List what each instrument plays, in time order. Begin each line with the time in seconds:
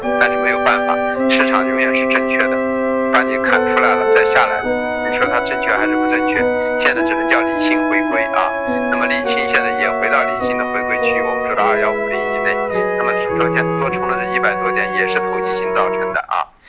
0.00 tuba B3, trombone G4, horn D5, trumpet G5
1.14 tuba C4, horn C5, trumpet E5
3.45 tuba B3, trombone A4, trumpet F#5
4.04 tuba A3
4.63 tuba B3, trombone D#4, horn B4
5.22 tuba C#4, trombone E4
5.75 tuba D#4, trombone F#4
6.37 tuba B3, trombone D#4
6.94 trombone E4, tuba E4, trumpet G#5
7.52 tuba D#4
8.09 tuba C#4, horn C#5
8.66 tuba B3
9.23 tuba A#3, trombone F#4, trumpet F#5
9.82 trumpet E5
10.39 tuba B3, horn B4, trumpet D#5
10.98 tuba A#3
11.55 tuba G#3, trombone E4, trumpet E5
12.11 trombone F#4
12.69 tuba F#3, trombone G#4, trumpet D#5
13.28 tuba E3, trumpet C#5
13.86 tuba F#3, trombone F#4
14.98 horn A#4
15.59 trombone E4